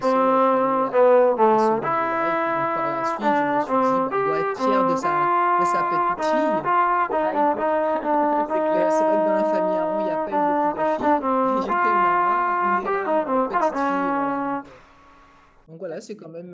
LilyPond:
\new Staff \with { instrumentName = "trombone" } { \time 4/4 \tempo 4 = 131 c'2 b4 a4 | e'2. d'4 | c'4 g'4 c'4 f'4~ | f'4. dis'4 f'4 dis'8 |
d'8 dis'4 d'4 dis'4.~ | dis'2~ dis'8 d'4 dis'8 | d'8 c'4 f'2~ f'8 | g'8 dis'8 c'8 f'16 dis'16 cis'2 | }